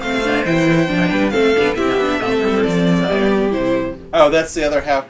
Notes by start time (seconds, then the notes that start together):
0.00 A3 C4 C5 F5
0.24 D4
0.45 E3 E4 G5
0.87 F3 D4
1.10 G3 B4
1.30 A3 C4 A4 F5
1.55 B3 D4
1.75 C4 E4 G4 E5
1.97 B3 D4
2.19 A3 C4 A4
2.43 G3
2.63 F3 D5
3.06 G3 B3 G4
3.50 C3 E4 C5